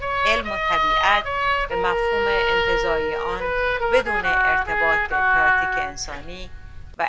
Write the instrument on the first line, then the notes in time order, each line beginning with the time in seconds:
oboe
0.00 C#5
0.44 D#5
1.24 C#5
1.69 A#4
3.40 B4
3.80 A#4
4.05 G#4
4.23 F#4
4.66 G#4
5.10 F#4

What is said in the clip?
علم و طبیعت به مفهوم انتظایی آن بدون ارتباط به پراتیک انسانی و